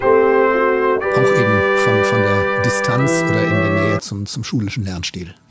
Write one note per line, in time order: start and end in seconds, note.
0.00 1.02 A3
0.00 1.00 C4
0.00 0.50 G4
0.00 1.00 C5
0.54 1.02 F#4
1.00 3.00 G3
1.00 3.99 G4
1.00 3.50 B4
1.00 2.98 D5
2.98 3.99 E3
2.98 3.98 E5
3.50 3.99 C#5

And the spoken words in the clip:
auch eben von, von der Distanz oder in der Nähe zum, zum schulischen Lernstil.